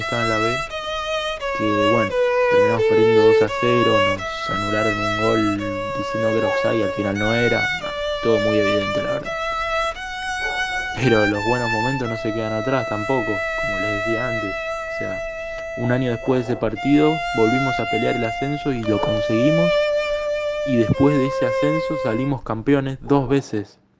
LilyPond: \new Staff \with { instrumentName = "violin" } { \time 4/4 \tempo 4 = 86 e''4 dis''4 cis''4 b'4 | a'4 cis''4 e''2 | cis''2~ cis''16 fis''4 d''8.~ | d''4~ d''16 e''4 fis''4. g''16~ |
g''16 a''4 e''2~ e''8.~ | e''1 | f''2. d''4~ | d''2 c''2 | }